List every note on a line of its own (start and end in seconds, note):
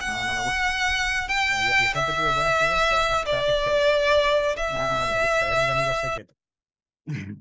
0.00 1.28 F#5
1.28 1.93 G5
1.94 3.25 E5
3.25 4.55 D5
4.56 6.18 E5